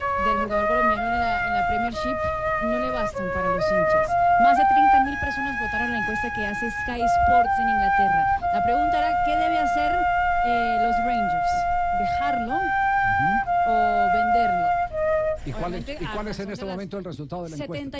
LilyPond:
\new Staff \with { instrumentName = "flute" } { \time 4/4 \tempo 4 = 125 cis''4 dis''4 f''2 | dis''2~ dis''8 cis''4 dis''8~ | dis''8 f''4 g''4 gis''4.~ | gis''2~ gis''8 f''4 g''8~ |
g''4. f''2~ f''8~ | f''1~ | f''2 g''2 | f''2. dis''4 | }